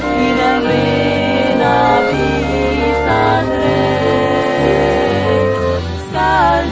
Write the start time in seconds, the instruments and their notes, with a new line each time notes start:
0.00 tuba D4, trombone F4, horn A#4, trumpet F5
0.58 tuba D#4, trombone D#4, trumpet G5
0.94 tuba D4
1.23 tuba C4, horn C5
1.54 tuba A#3
1.84 tuba G#3, trumpet F5
2.12 tuba G3, horn A#4, trumpet G5
2.41 tuba G#3, trumpet F5
2.49 horn C5
2.76 tuba A#3, trombone D4, horn A#4
3.07 horn G#4
3.36 tuba C4, trombone D#4, horn G4, trumpet D#5
3.97 tuba A3, trombone C4, horn F4
4.57 trombone A#3
4.63 tuba G3
5.22 tuba A3, trombone C4, horn C5